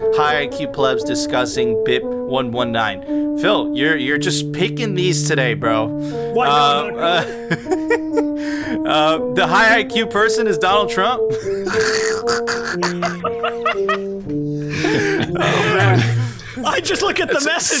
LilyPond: \new Staff \with { instrumentName = "tuba" } { \time 4/4 \tempo 4 = 118 a8 b8 cis'8 a8 d'4 a4 | b4 cis'4 d'2 | d2. d'4 | ais2. dis'4 |
d'4 dis'4 b4 c'8 ais8 | a4 ais4 a8 g8 a4 | ais4 f4 ais4 g4 | d4 dis4 f4 ais,4 | }